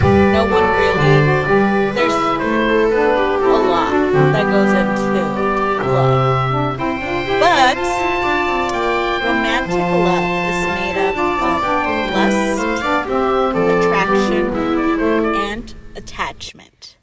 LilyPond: <<
  \new Staff \with { instrumentName = "oboe" } { \time 4/4 \tempo 4 = 124 d''1 | e''4 c''4 b'4 a'4~ | a'8 g'2~ g'8 d''4 | e''2 g''2 |
a''2 g''2 | a''1 | g''2 f''4 e''4 | d''2 e''8 d''8 c''8 d''8 | }
  \new Staff \with { instrumentName = "viola" } { \time 4/4 b'4 a'8 b'8 c''4 b'4~ | b'4. a'4 g'4 fis'16 e'16 | fis'4 g'2.~ | g'2 c''2~ |
c''4 d''2 c''4~ | c''2. d''4~ | d''8 c''8 b'4 c''8 d''8 g'4 | a'4 g'8 f'8 e'2 | }
  \new Staff \with { instrumentName = "saxophone" } { \time 4/4 g'4 a'4 g'8 fis'8 g'4 | e'2 d'4 e'4 | d'8 c'8 b2. | c'4. d'8 e'8 f'8 g'8 e'8 |
f'2. e'4 | f'2~ f'8 g'8 f'8 e'8 | d'4 e'4. d'8 c'4~ | c'4 b2 a4 | }
  \new Staff \with { instrumentName = "double bass" } { \time 4/4 g4 fis4 d4 g4 | gis4 a4 b4 c'4 | d'8 d8 g2. | c2 c'8 d'8 e'8 c'8 |
f'8 e'8 d'8 c'8 ais4 c'4 | f2 f'8 e'8 d'8 c'8 | b8 a8 g4 a8 b8 c'4 | f4 g4 gis4 a4 | }
>>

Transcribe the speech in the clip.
no one really, there's a lot that goes into love. But romantic love is made up of lust, attraction, and attachment.